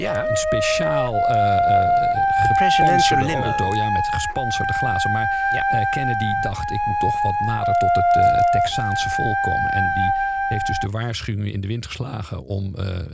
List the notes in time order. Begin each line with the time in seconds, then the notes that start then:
0.00 D#5
1.11 F5
2.14 G5
3.23 G#5
4.33 G5
6.53 G#5
7.59 F5
8.70 G5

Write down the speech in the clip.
ja. Een speciaal limo. auto, ja, met gespanserde glazen. Maar Ja. Kennedy dacht, ik moet toch wat nader tot het Texaanse volk komen. En die heeft dus de waarschuwing in de wind geslagen om